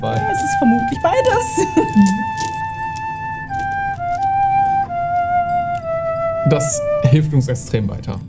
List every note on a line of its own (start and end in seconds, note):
0.00 0.93 G5
0.94 3.48 A5
3.48 3.95 G5
3.96 4.16 F5
4.16 4.86 G5
4.88 5.79 F5
5.79 6.71 E5
6.71 7.18 D5